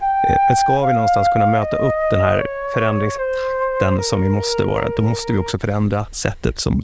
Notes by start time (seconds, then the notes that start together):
0.00 G5
0.80 F5
1.60 D#5
2.38 C#5
3.18 C5
3.97 A#4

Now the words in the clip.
eh, ska vi någonstans kunna möta upp den här förändringstakten som vi måste vara, då måste vi också förändra sättet som,